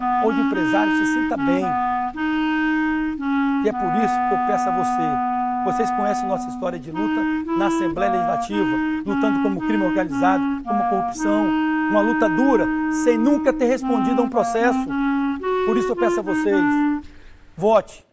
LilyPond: \new Staff \with { instrumentName = "clarinet" } { \time 4/4 \tempo 4 = 113 b8 cis'8 dis'4. cis'8 b4 | dis'2 cis'4 b4~ | b1~ | b4 dis'4 e'4 ais4 |
dis'4 cis'4 dis'4 cis'4 | ais4 dis'2.~ | dis'2 c'4 ais8 c'8 | cis'4 fis'4 f'8 dis'8 d'4 | }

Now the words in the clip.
onde o empresário se sinta bem, e é por isso que eu peço a você, vocês conhecem nossa história de luta na Assembleia Legislativa, lutando como crime organizado, como corrupção, uma luta dura, sem nunca ter respondido a um processo. Por isso eu peço a vocês, vote